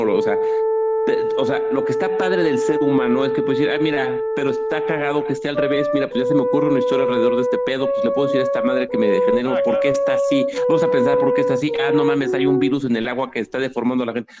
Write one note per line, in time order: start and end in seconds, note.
0.00 5.53 A4
5.53 6.09 D5
6.11 7.76 B4
7.76 8.87 C#5
8.89 9.44 B4
9.45 10.54 C#5
10.54 11.65 B4
11.67 12.20 A#4
12.20 12.76 F#4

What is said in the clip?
O sea, o sea, lo que está padre del ser humano es que puedes decir, ah, mira, pero está cagado que esté al revés. Mira, pues ya se me ocurre una historia alrededor de este pedo. Pues le puedo decir a esta madre que me generó Ah, por qué está así. Vamos a pensar por qué está así. Ah, no mames, hay un virus en el agua que está deformando a la gente.